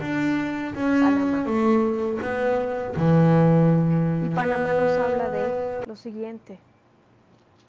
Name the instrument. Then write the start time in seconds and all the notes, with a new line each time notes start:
double bass
0.00 D4
0.74 C#4
1.45 A3
2.22 B3
2.96 E3
4.37 B3